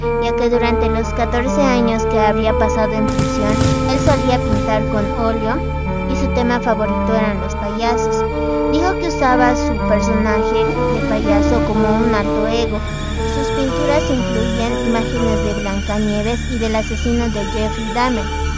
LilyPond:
\new Staff \with { instrumentName = "bassoon" } { \time 4/4 \tempo 4 = 123 ais4 a4 gis4 g4 | a4 b4 c'2~ | c'1 | fis2 g4 gis4 |
a4 d2 d'4 | g4 a4 b8 cis'8 d'4 | a4 d4 gis4 a4 | e4 fis4 b,4 e4 | }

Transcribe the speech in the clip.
ya que durante los 14 años que habría pasado en prisión, él solía pintar con óleo y su tema favorito eran los payasos. Dijo que usaba su personaje de payaso como un alto ego. Sus pinturas incluían imágenes de Blancanieves y del asesino de Jeffrey Dahmer.